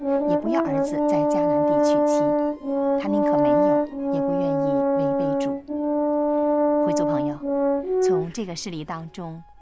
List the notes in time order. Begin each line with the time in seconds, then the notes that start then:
0.00 C#4
0.19 D4
0.43 E4
0.65 C#4
0.85 D4
2.60 C#4
3.02 D4
3.90 C#4
5.68 D4
7.40 C#4
7.83 F#4